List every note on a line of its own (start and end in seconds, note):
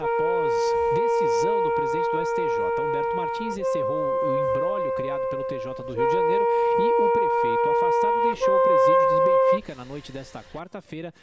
0.00 3.57 A#4
3.57 5.95 C5
5.95 8.35 A#4
8.39 9.59 C5